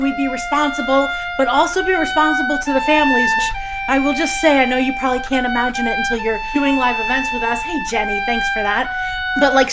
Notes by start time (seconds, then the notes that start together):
0.00 F5
1.78 F#5
2.66 A5
3.54 G5
5.31 F#5
5.73 G5
6.17 A5
7.93 G5
8.83 F#5